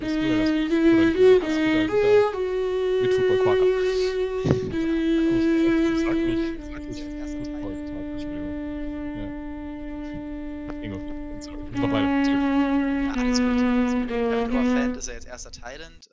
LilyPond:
\new Staff \with { instrumentName = "viola" } { \time 4/4 \tempo 4 = 128 dis'4. e'4 fis'8 dis'4 | gis'4 fis'2.~ | fis'2 e'2~ | e'2 d'2~ |
d'1~ | d'1~ | d'4 cis'2. | b2 ais4 b4 | }